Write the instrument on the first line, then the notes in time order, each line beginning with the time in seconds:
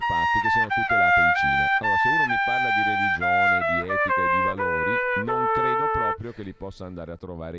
trumpet
0.00 A#5
0.43 A5
0.69 G5
0.89 F5
1.35 G5
1.82 A5
2.28 G5
3.20 F5
3.60 E5
3.88 D5
4.08 C5
4.57 B4
5.27 A4